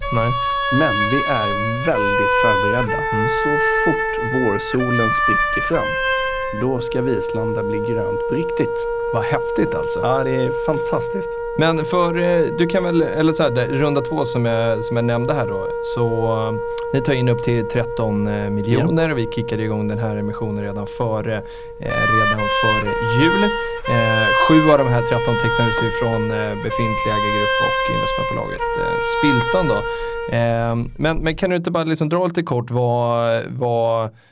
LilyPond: \new Staff \with { instrumentName = "oboe" } { \time 4/4 \tempo 4 = 63 cis''2 b'4 a'4~ | a'4 d''4 c''4 ais'4~ | ais'1~ | ais'1~ |
ais'1~ | ais'2. d''8 c''8 | ais'4 c''4 ais'2 | c''2 ais'2 | }